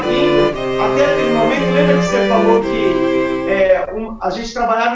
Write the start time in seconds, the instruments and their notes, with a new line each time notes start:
0.00 cello D3, viola F4, violin B4 D5
0.52 cello C3, viola G4, violin C5 D#5
1.05 cello D#3
1.56 cello F3, viola G#4, violin D5
2.06 cello G3, viola G4, violin B4
2.35 viola F4
2.61 cello C3, viola E4, violin G4 C5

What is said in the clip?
vindo, até aquele momento, lembra que você falou que é, um, a gente trabalhava